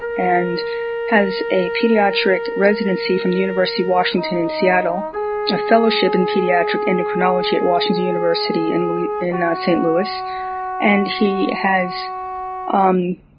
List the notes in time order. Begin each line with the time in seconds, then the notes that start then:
0.00 A#4
4.15 D#4
5.13 G#4
9.31 F#4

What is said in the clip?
and has a pediatric residency from the University of Washington in Seattle, a fellowship in pediatric endocrinology at Washington University in, Louis, in uh, St. Louis, and he has um,